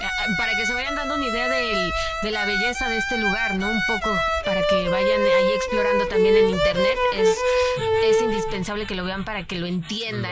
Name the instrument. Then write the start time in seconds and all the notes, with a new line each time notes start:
violin
0.00 F#5
0.84 E5
2.32 F#5
2.74 G5
3.60 F#5
4.01 E5
4.43 D5
4.85 C5
5.67 B4
6.12 A4
6.52 D5
6.74 C5
6.94 B4
7.16 A4
7.36 B4
7.78 A4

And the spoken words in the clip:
Para que se vayan dando una idea del, de la belleza de este lugar, ¿no? Un poco para que vayan ahí explorando también en internet. Es, es indispensable que lo vean para que lo entiendan.